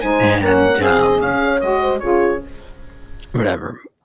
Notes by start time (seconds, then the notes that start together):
0.00 G#3 D#4 C5 G#5
0.41 A#3 C#4 C#5 F#5
0.78 C4 G#4 F5
1.01 D#5
1.21 C#4 F5
1.44 C#5
1.60 G#3 F#4 D#5
1.81 C5
1.99 C#3 F4 G#4 C#5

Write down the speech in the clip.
and um, whatever